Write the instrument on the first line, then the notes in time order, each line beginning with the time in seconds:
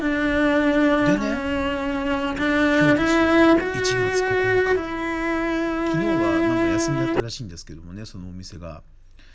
cello
0.00 D4
1.17 C#4
2.38 D4
2.97 E4
3.60 F#4
4.75 E4